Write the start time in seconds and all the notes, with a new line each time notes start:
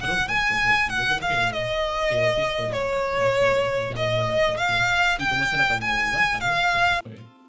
0.00 F#5
0.28 G#5
0.89 F#5
1.21 F5
1.52 D#5
2.72 C#5
3.96 D#5
4.57 F5
5.19 G5
5.81 G#5
6.40 F5